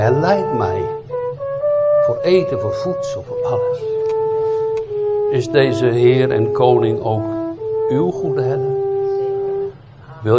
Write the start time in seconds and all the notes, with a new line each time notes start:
0.00 A4
1.09 B4
1.37 C#5
1.60 D5
2.14 C#5
3.26 B4
3.78 A4
4.86 G#4
5.40 E4
5.95 G#4
7.02 E4
7.57 A4
8.10 G4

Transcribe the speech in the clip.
hij leidt mij. Voor eten, voor voedsel, voor alles. Is deze Heer en Koning ook uw goede herder? Wil